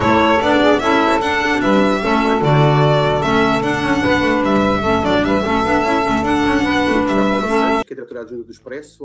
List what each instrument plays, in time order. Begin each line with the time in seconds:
0.00 double bass A3, clarinet E4, saxophone A4, violin C#5
0.41 double bass B3, clarinet D4, violin D5
0.59 saxophone G#4
0.79 double bass C#4, clarinet E4, saxophone A4, violin E5
1.21 double bass D4, clarinet D4, violin F#5
1.60 double bass G3, saxophone B4, violin E5
2.01 double bass A3, clarinet C#4, saxophone A4
2.41 double bass D3, clarinet F#4, violin D5
3.21 double bass A3, clarinet C#4, violin E5
3.61 clarinet D4, double bass D4, violin F#5
3.83 double bass C#4
4.02 double bass B3, saxophone B4
4.21 double bass A3
4.42 double bass G3, violin E5
4.79 double bass A3, clarinet C#4, saxophone A4
5.02 double bass F#3, clarinet D4, violin D5
5.22 double bass G3, saxophone B4, violin E5
5.43 double bass A3, clarinet C#4, saxophone A4
5.64 double bass B3, clarinet D4
5.83 double bass C#4, clarinet E4
6.01 clarinet C#4
6.08 double bass A3
6.22 double bass D4, clarinet D4, violin F#5
6.46 double bass C#4
6.63 double bass B3, saxophone B4
6.86 double bass A3
7.07 double bass G3, violin E5
7.42 double bass A3, clarinet C#4, saxophone A4